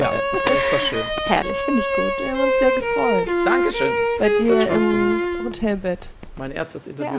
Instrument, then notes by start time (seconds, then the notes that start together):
violin
0.00 C#5
0.92 D#5
1.41 C#5
2.34 C5
2.80 A#4
3.26 F4
3.72 A#4
4.22 G#4
4.48 F#4
4.69 F4